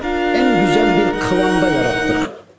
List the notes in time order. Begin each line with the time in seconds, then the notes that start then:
0.00 D4 F4 A#4 F5
1.12 D#4 F#5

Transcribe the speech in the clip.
en güzel bir kıvamda yarattık.